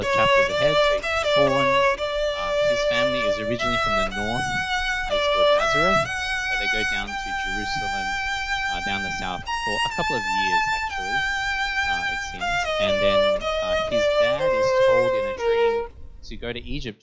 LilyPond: \new Staff \with { instrumentName = "violin" } { \time 4/4 \tempo 4 = 121 cis''4 d''4 e''8 d''8 cis''4 | d''2.~ d''16 e''8.~ | e''16 fis''2 d''4 e''8.~ | e''16 fis''2 g''4.~ g''16~ |
g''2. ais''4 | a''2 g''2~ | g''4 f''8 dis''8 d''4 dis''4 | d''4 c''2 ais'4 | }